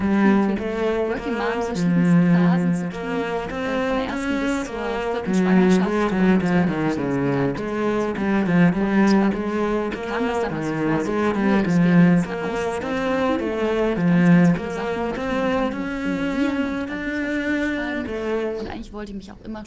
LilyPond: \new Staff \with { instrumentName = "cello" } { \time 4/4 \tempo 4 = 103 g4 a4 ais4 f4~ | f4 ais4 c'4 cis'4 | ais4 fis4 gis8 fis8 f8 dis8 | cis4 gis4 g8 f8 g4 |
gis4 ais4 dis4 gis8 g8 | f4 ais4 c'4 a4 | f4 ais4 c'4 cis'4~ | cis'4 d'2 a4 | }